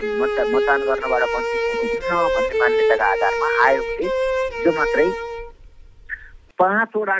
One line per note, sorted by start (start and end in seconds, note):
0.00 1.00 G#4
1.00 2.00 A#4
2.00 2.50 C5
2.52 2.99 A4
2.99 3.99 A#4
4.02 4.50 C5
4.50 5.50 A#4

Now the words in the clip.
मत मतदान गर्नबाट वञ्चित हुनुहुन्न भन्ने मान्यताका आधारमा आयोगले हिजो मात्रै पाँचवटा